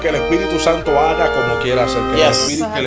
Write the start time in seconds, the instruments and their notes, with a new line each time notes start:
0.00 bassoon D#3, saxophone A#3, violin D#5, oboe G5
0.39 saxophone D#4
0.83 bassoon A#3, saxophone G#4, violin D5, oboe F5
1.65 bassoon C4, saxophone G4, violin C5, oboe D#5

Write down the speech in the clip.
que el Espíritu Santo haga como quiera hacer, que, el,